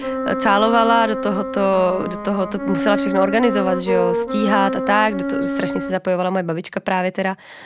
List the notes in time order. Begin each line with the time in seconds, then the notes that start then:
0.00 C4
1.71 G#3
2.55 C#4
3.40 C4
3.85 A#3
4.25 C4
5.07 C#4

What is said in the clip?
cálovala, do toho to, do toho to musela všechno organizovat, že jo, stíhat a tak, do toho strašně se zapojovala moje babička právě teda,